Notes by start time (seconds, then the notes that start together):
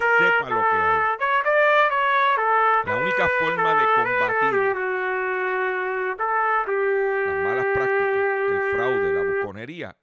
0.00 A#4
0.49 A4
1.19 C#5
1.44 D5
1.90 C#5
2.37 A4
2.86 B4
3.57 A4
4.04 B4
4.28 A4
4.52 G4
4.74 F#4
6.18 A4
6.67 G4